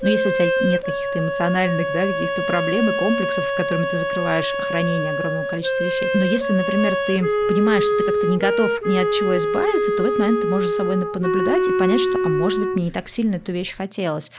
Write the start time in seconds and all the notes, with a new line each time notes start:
0.00 C5
0.82 C#5
5.62 C5
6.40 C#5
7.20 G#4
8.39 A#4
8.81 G#4
11.20 F#4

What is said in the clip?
Но если у тебя нет каких-то эмоциональных, да, каких-то проблем и комплексов, которыми ты закрываешь хранение огромного количества вещей. Но если, например, ты понимаешь, что ты как-то не готов ни от чего избавиться, то в этот момент ты можешь за собой понаблюдать и понять, что, а может быть, мне не так сильно эту вещь хотелось.